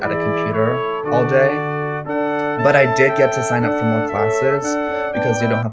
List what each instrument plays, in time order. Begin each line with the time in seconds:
0.00 tuba E3, trombone E4, horn G#4, trumpet D5
0.51 tuba A3, horn A4, trumpet C#5
1.03 tuba D3, trombone F#4, trumpet D5
2.05 tuba D4, trombone A4, horn D5, trumpet F#5
2.56 tuba C#4, horn E5, trumpet A5
3.08 trumpet G5
3.59 tuba D4, horn D5, trumpet F#5
4.08 tuba A3, horn C#5, trumpet E5
4.61 tuba D4, horn D5, trumpet F#5
4.87 tuba C#4
5.13 tuba B3, trombone D4, trumpet G5
5.39 trombone E4